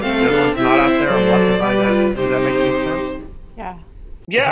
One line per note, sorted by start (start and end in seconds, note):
0.00 0.27 A3
0.00 0.28 C4
0.00 0.55 A4
0.00 0.54 F5
0.28 0.52 B3
0.28 0.55 D4
0.52 1.05 C4
0.52 1.09 E4
0.52 1.05 E5
0.58 0.81 G4
0.81 1.61 C5
1.05 1.60 F#3
1.05 1.60 A4
1.05 2.11 D5
1.60 2.13 G3
1.60 1.86 G4
1.60 2.15 B4
1.88 2.14 F4
2.13 3.19 C3
2.13 3.25 D#4
2.13 3.21 G4
2.13 3.22 C5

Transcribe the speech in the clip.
the other one's not out there, I'm less inclined to have. Does that make any sense? Yeah. Yeah.